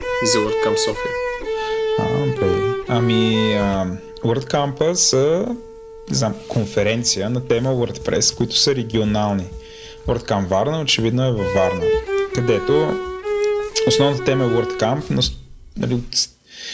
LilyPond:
\new Staff \with { instrumentName = "violin" } { \time 4/4 \tempo 4 = 127 b'4 a'4 b'4 a'4~ | a'4 g'4 fis'4 b'4 | a'1~ | a'1~ |
a'1~ | a'1 | b'4 a'8 g'8 fis'2 | gis'4 a'4 fis'2 | }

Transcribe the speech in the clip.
и за WordCamp София. А, добре. Ами, а, WordCamp са не знам, конференция на тема WordPress, които са регионални. WordCamp Варна очевидно е във Варна, където основната тема е WordCamp, но нали,